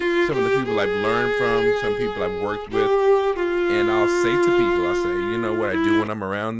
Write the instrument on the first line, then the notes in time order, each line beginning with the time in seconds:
violin
0.00 F4
0.33 G4
0.65 G#4
2.72 G4
3.36 F4
5.71 E4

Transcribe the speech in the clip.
some of the people I've learned from, some people I've worked with, and I'll say to people, I'll say, you know what I do when I'm around